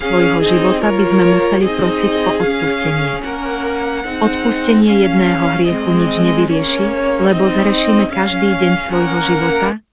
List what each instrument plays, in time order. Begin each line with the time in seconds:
0.00 cello C#4, viola C#4, violin G#4 F5
0.41 cello C4, viola D#4, violin D#5
0.79 cello A#3, viola F4, violin A#4 C#5
1.60 cello C4, viola D#4, violin G#4 D#5
2.39 cello C#4, viola C#4, violin F5
3.22 cello A#3, violin A#4 F#5
4.04 cello C4, viola D#4, violin G#4
4.85 cello C#4, viola C#4, violin F5
5.64 cello G#3, viola C4, violin D#5
6.47 cello A#3, viola C#4, violin C#5
7.29 cello C4, viola D#4, violin D#5
8.09 cello C#4, viola C#4, violin F5
8.91 cello A#3, violin A#4 F#5